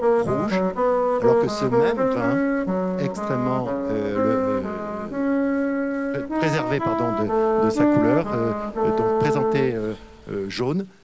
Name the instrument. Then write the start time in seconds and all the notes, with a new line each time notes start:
bassoon
0.00 A#3
0.25 G#3
0.49 F#3
0.74 B3
1.21 A#3
1.45 G#3
1.70 A#3
1.96 C4
2.17 C#4
2.65 F#3
3.15 G#3
3.62 C#3
4.14 C4
4.62 G#3
5.09 C#4
6.28 D#4
6.78 E4
7.27 A3
7.74 D4
8.23 G#3
8.74 A3